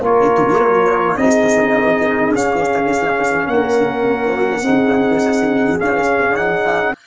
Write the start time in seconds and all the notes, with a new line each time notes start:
0.00 A#3 F4 A#4 C#5
1.16 C4 D#4 G#4 D#5
2.34 C#4 F5
3.46 A#3 A#4 F#5
4.61 C4 D#4 G#4
5.78 C#4 F5
6.36 D#4 F#5